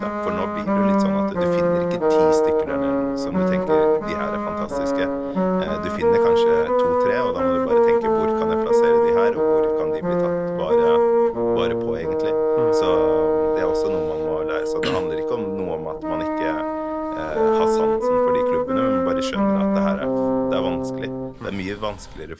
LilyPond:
\new Staff \with { instrumentName = "bassoon" } { \time 4/4 \tempo 4 = 90 gis4 g4 f4 dis4 | cis4 fis8 dis8 gis4 cis4 | fis8 gis8 ais4 b4 c'8 ais8 | a4 ais4 dis4 f4 |
ais4 ais,4 dis2~ | dis1 | dis'2 a4 b4 | c'4 g4 c2 | }